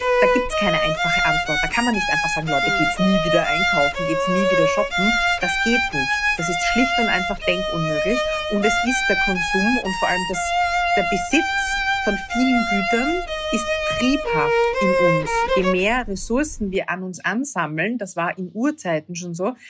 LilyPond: \new Staff \with { instrumentName = "violin" } { \time 4/4 \tempo 4 = 122 b'4 dis''4 f''4 fis''8 ais''8 | gis''4 f''4 dis''4 f''4 | cis''2 f''4 g''4 | gis''4 f''2 dis''4~ |
dis''4. f''8 g''4 gis''4 | ais''4 f''2 g''4~ | g''4 f''2 dis''4~ | dis''4 ais'4 c''4 ais'8 c''16 cis''16 | }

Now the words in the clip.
da gibt's keine einfache Antwort. Da kann man nicht einfach sagen, Leute, mhm. geht's nie wieder einkaufen, geht's nie wieder shoppen. Das geht nicht. Das ist schlicht und einfach denkunmöglich. Und es ist der Konsum und vor allem das, der Besitz von vielen Gütern, ist triebhaft in uns. Je mehr Ressourcen wir an uns ansammeln, das war in Urzeiten schon so,